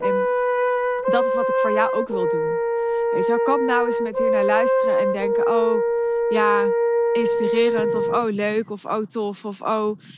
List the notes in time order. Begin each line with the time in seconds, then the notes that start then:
0.00 B4
1.03 C5
2.09 A#4
4.13 C5
5.19 A#4